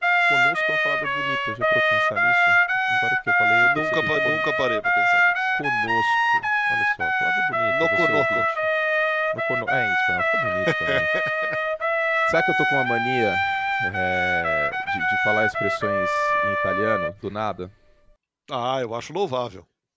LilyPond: \new Staff \with { instrumentName = "trumpet" } { \time 4/4 \tempo 4 = 112 f''4 dis''4 cis''4 dis''4 | f''4 fis''4 f''4 dis''4~ | dis''4 f''4 fis''8 gis''8 ais''4 | gis''4 fis''4 e''2 |
dis''4. e''8 fis''4 e''8 dis''8~ | dis''2 e''4 fis''4 | g''2 fis''4 e''8 fis''16 g''16 | fis''4 e''8 d''2~ d''8 | }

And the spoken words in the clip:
Conosco é uma palavra bonita, já para eu pensar nisso? Agora que eu falei, eu nunca, pa nunca parei para pensar nisso. Conosco, olha só, palavra bonita. No conosco. No cono... É, em espanhol fica bonito também. Sabe que eu tô com uma mania é, de, de falar expressões em italiano, do nada? Ah, eu acho louvável.